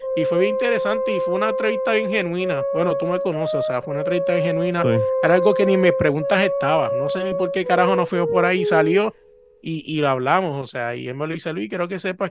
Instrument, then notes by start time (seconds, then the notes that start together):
horn
0.00 C5
2.37 C#5
3.31 D#5
3.80 C#5
4.74 C5
6.16 C#5
7.62 B4
8.11 A#4
8.53 G#4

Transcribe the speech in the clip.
Y fue bien interesante y fue una entrevista bien genuina. Bueno, tú me conoces, o sea, fue una entrevista bien genuina. Sí. Era algo que ni en mis preguntas estaba. No sé ni por qué carajo nos fuimos por ahí, salió y, y lo hablamos, o sea, y él me lo dice, Luis, quiero que sepas